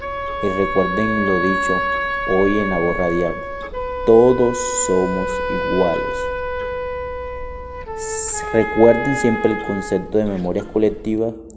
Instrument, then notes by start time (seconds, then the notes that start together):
oboe
0.00 C#5
3.72 B4
7.85 A4
8.32 G#4